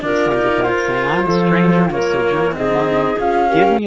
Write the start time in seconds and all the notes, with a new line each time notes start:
0.00 D4 F4 A#4 D5
0.34 D#4
0.63 F4 C5
1.26 F3 A4
1.90 A#3 A#4 C#5
2.51 C4 D#4 G#4 D#5
3.18 C#4 F4 F5
3.48 G4 A#4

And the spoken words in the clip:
to the sons of Heth, saying, I am a stranger and a sojourner among you. Give me